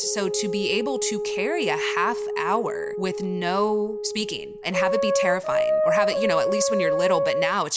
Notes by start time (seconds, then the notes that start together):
0.00 G#4
4.71 C#5
5.43 D#5
6.12 C#5